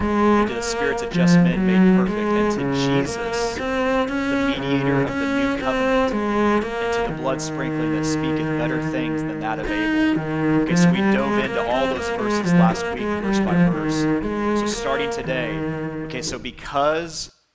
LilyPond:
\new Staff \with { instrumentName = "cello" } { \time 4/4 \tempo 4 = 118 gis4 ais4~ ais16 f8. fis4 | gis4 cis4 ais4 c'4 | cis'4 cis4 cis'4 c'4 | gis4 ais4 dis2~ |
dis2. dis'4 | dis4 f8 g8 gis8 ais8 c'8 ais8 | gis8 f8 ais8 gis8 g8 f8 dis4 | gis4 ais4 dis2 | }